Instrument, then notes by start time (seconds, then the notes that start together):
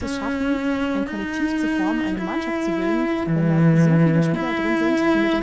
cello
0.00 C#4
1.07 D#4
2.18 E4
3.26 E3
4.34 E4